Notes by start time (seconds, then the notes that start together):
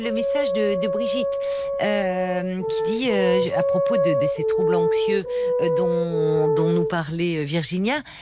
0.00 C#5
2.59 A4
3.06 B4
3.49 C#5
4.36 A4
5.24 B4
6.09 A4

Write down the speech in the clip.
le message de, de Brigitte euh, qui dit euh, à propos de, de ces troubles anxieux dont, dont nous parlait Virginia,